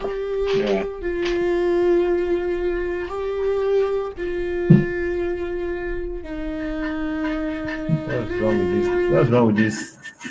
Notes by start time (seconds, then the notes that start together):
0.00 G4
1.01 F4
3.08 G4
4.17 F4
6.23 D#4
8.29 F4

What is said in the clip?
Yeah. What's wrong with this? What's wrong with this